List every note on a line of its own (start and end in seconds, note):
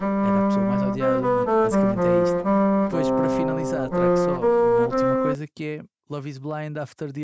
0.00 0.96 G3
0.99 1.21 C4
1.21 1.45 B3
1.45 1.69 A3
1.70 1.94 G3
1.95 2.43 F3
2.43 2.90 G3
2.90 3.87 C3
3.90 4.39 F3
4.40 4.89 A#3
4.89 5.35 C4